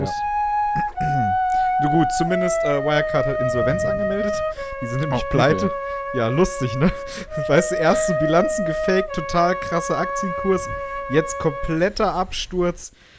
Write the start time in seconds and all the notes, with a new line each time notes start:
0.00 G#5
0.94 F#5
2.28 E5
2.73 D#5
4.55 C#5
7.26 D#5
9.07 C#5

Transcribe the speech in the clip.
los. Du gut, zumindest äh, Wirecard hat Insolvenz angemeldet. Die sind nämlich Oh, pleite. übel. Ja, lustig, ne? Weißt du, erst so Bilanzen gefaked, total krasser Aktienkurs, jetzt kompletter Absturz.